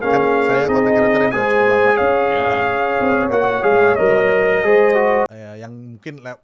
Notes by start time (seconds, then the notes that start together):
0.00 A#3 C#4 G#4 F5
0.66 C4 D#4 D#5
1.30 G#3 G#4 C5 G#5
1.95 C#4 C#5 F5
3.00 C4
3.29 A#3 F#4 F#5
3.62 G#3 G#4 F5
3.95 F#3 A#4 D#5
4.63 G#3 G#4 C5
4.95 F#4